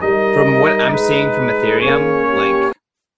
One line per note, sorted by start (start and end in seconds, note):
0.00 0.90 G3
0.00 1.81 D#4
0.00 0.91 A#4
0.00 0.91 D#5
0.90 1.81 G#3
0.90 2.29 G#4
0.90 1.80 B4
1.80 2.73 A#3
1.80 2.72 C#4
1.80 2.70 C#5
2.29 2.73 G4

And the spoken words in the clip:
from what I'm seeing from Ethereum, like